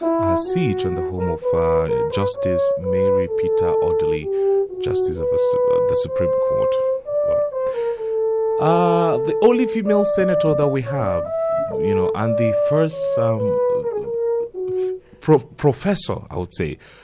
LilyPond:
\new Staff \with { instrumentName = "horn" } { \time 4/4 \tempo 4 = 128 e'4 fis'4. ais'8 b'4 | ais'8 b'8 cis''4 b'4 a'4~ | a'4 g'4 fis'4 b'4~ | b'4 c''2 d''4 |
c''8 ais'8 a'2.~ | a'4 d''2 cis''8 d''8 | e''4 a'4 d''4. cis''8~ | cis''8 b'4 ais'16 gis'16 ais'4 fis'4 | }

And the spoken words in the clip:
uh, siege on the home of uh, Justice Mary Peter Odili, Justice of a, the Supreme Court. Well, the only female senator that we have you know, and the first um, pro- professor, I would say,